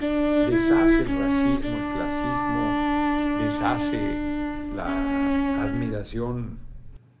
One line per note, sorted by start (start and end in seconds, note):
0.00 0.51 D4
0.51 1.06 E4
1.07 1.61 C#4
1.62 4.84 D4
4.84 5.93 C#4